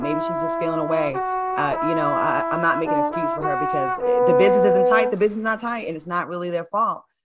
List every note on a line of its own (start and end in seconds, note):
0.00 1.14 E4
1.14 1.71 F#4
1.72 2.85 E4
2.85 3.11 D4
3.11 3.40 E4
3.42 3.99 F#4
3.99 5.14 B3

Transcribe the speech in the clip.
Maybe she's just feeling away. Uh, you know, I, I'm not making an excuse for her because the business isn't tight. The business is not tight, and it's not really their fault.